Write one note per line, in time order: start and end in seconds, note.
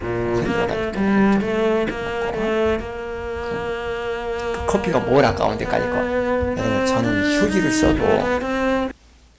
0.01 0.45 A#2
0.45 0.69 A#3
0.70 0.93 A3
0.95 1.40 G3
1.40 1.87 A3
1.90 2.34 A#3
2.34 2.79 A3
2.79 5.60 A#3
5.64 6.57 B3
6.57 7.04 C4
7.04 7.49 D4
7.49 7.96 D#4
7.99 8.20 A3
8.20 8.41 B3
8.41 8.88 C4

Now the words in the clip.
흔들어가지고 또 오늘 조금 먹고, 그러면 그 커피가 뭘 아까운 데까지 거. 여러분, 저는 휴지를 써도